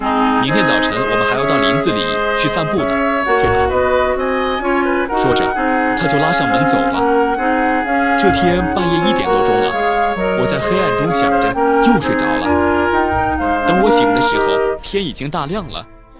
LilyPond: <<
  \new Staff \with { instrumentName = "flute" } { \time 4/4 \tempo 4 = 130 gis'4 dis''2 e''4 | dis''2 e''4 fis''4 | dis''4 gis''2 fis''4~ | fis''4 f''2 fis''4~ |
fis''4 f''4. fis''8 gis''4 | fis''4 f''4 dis''2 | f''4 g''4 gis''2 | g''4 f''2 dis''4 | }
  \new Staff \with { instrumentName = "oboe" } { \time 4/4 dis'4 gis'4 c''4 cis''4 | c''2 cis''2 | b'4 dis''4 cis''8 b'8 ais'4 | gis'2. ais'4 |
gis'2. cis''4~ | cis''2. c''4 | cis''8 c''8 ais'4 gis'4 ais'4~ | ais'4 c''4 ais'2 | }
  \new Staff \with { instrumentName = "clarinet" } { \time 4/4 c'4 dis'4 gis'2~ | gis'2. fis'4~ | fis'2 f'4 fis'4 | dis'4 cis'2. |
dis'4 cis'4. dis'8 f'4 | fis'4 gis'4 ais'4 gis'4~ | gis'4 cis'4 dis'4 f'4~ | f'8 dis'4 d'16 c'16 d'4 g'4 | }
  \new Staff \with { instrumentName = "bassoon" } { \time 4/4 gis4 c'4 gis4 cis'4 | gis2 cis'4 ais4 | b4 c'4 cis'4 dis'4 | c'4 cis'4 c'4 ais4 |
c'4 cis'4 cis4. c'8 | ais4 gis4 fis4 gis4 | cis'4 ais4 c'4 d'4 | dis'4 gis4 ais4 dis4 | }
>>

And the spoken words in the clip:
明天早晨我们还要到林子里去散步呢，睡吧。”说着，他就拉上门走了。这天半夜一点多钟了，我在黑暗中想着，又睡着了。等我醒的时候，天已经大亮了。